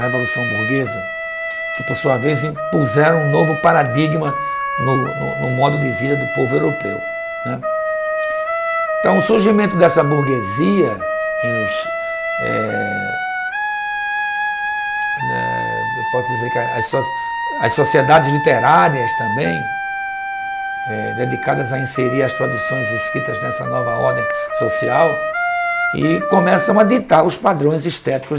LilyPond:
\new Staff \with { instrumentName = "trumpet" } { \time 4/4 \tempo 4 = 71 dis''4 e''2 dis''4~ | dis''4 cis''4 e''2~ | e''4 dis''4 e''8 dis''8 cis''4~ | cis''4 dis''4 e''4 fis''4 |
gis''2 a''2 | ais''4 a''2 g''4~ | g''2 dis''2 | d''4 dis''4 f''8. dis''16 d''4 | }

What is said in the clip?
Revolução Burguesa, que por sua vez impuseram um novo paradigma no, no, no modo de vida do povo europeu. Né? Então, o surgimento dessa burguesia, é, né, eu posso dizer que as, as sociedades literárias também, é, dedicadas a inserir as produções escritas nessa nova ordem social e começam a ditar os padrões estéticos